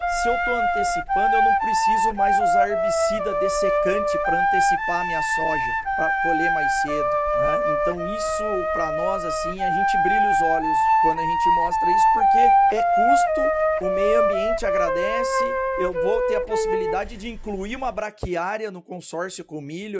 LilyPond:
\new Staff \with { instrumentName = "flute" } { \time 4/4 \tempo 4 = 113 f''2 g''4 a''4 | g''8 f''8 e''4 d''2 | g''4 a''2 g''4~ | g''4 d''2 dis''4~ |
dis''2 g''2 | a''4 ais''4 a''4 g''4 | f''4 dis''4 d''4 e''8 d''8 | c''2 b'4 a'4 | }